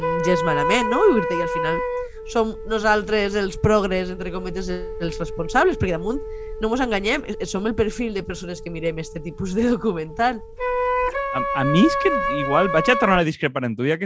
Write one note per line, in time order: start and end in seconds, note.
0.00 2.06 B4
2.06 10.58 A4
10.58 11.10 B4
11.13 13.20 C#5